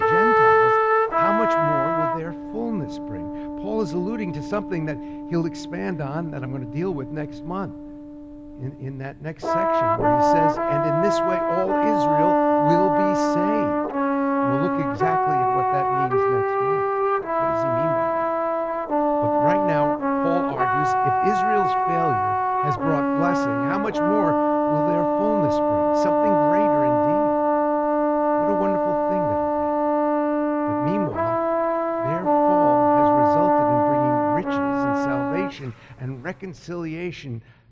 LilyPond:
\new Staff \with { instrumentName = "trombone" } { \time 4/4 \tempo 4 = 54 a'4 e'4 d'2~ | d'1~ | d'8 e'8 d'8 e'4 d'4.~ | d'8 cis'4 fis'4 g'4 e'8~ |
e'4 d'4 cis'8 fis'4.~ | fis'8 cis'4 d'2~ d'8~ | d'1 | e'4 d'2 cis'4 | }